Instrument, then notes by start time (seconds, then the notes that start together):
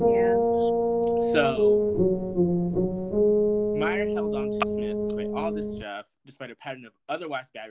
tuba
0.00 A#3
1.55 G#3
1.97 F#3
2.35 F3
2.75 F#3
3.11 G#3